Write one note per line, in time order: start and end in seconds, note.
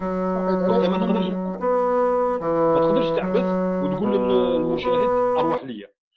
0.00 1.58 F#3
1.59 2.39 B3
2.40 3.20 E3
3.20 4.00 F#3
4.00 4.80 B2
4.81 5.58 B3